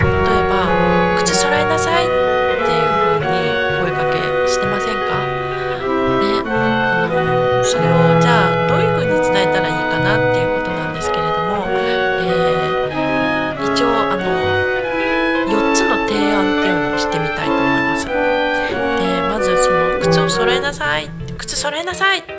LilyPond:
<<
  \new Staff \with { instrumentName = "oboe" } { \time 4/4 \tempo 4 = 93 cis''2. dis''4 | e''4 fis''4 dis''2~ | dis''4 e''4 fis''4 dis''4 | e''2 fis''2~ |
fis''4 dis''4 fis''4 dis''4 | gis''4 e''4 fis''4 gis''4 | a''4 fis''4. g''8 a''4 | g''4 fis''8 e''8 d''4 cis''4 | }
  \new Staff \with { instrumentName = "clarinet" } { \time 4/4 ais'4 b'4 ais'4 b'4~ | b'4 cis''4 b'2~ | b'4 g'4 c''4 b'4~ | b'1~ |
b'2 cis''4 b'4 | dis''4 cis''4~ cis''16 b'4.~ b'16 | a'1 | b'4 cis''4 b'4. ais'8 | }
  \new Staff \with { instrumentName = "saxophone" } { \time 4/4 fis'4 gis'4 fis'2 | gis'4 fis'2.~ | fis'4 e'4 a'4 fis'4 | gis'2 dis'2~ |
dis'4 gis'4 fis'2 | dis'4 gis'4 fis'4 e'4~ | e'4 d'2 e'4 | d'4 cis'4 fis'4 g'8 fis'8 | }
  \new Staff \with { instrumentName = "double bass" } { \time 4/4 fis4 f4 fis4 b4 | ais8 gis8 ais4 b2~ | b4 c'4 a4 b4 | e2 b2~ |
b2 ais4 b4 | c'4 cis'4 dis'4 e'4 | cis'4 d'2 cis'4 | b4 ais4 b4 e8 fis8 | }
>>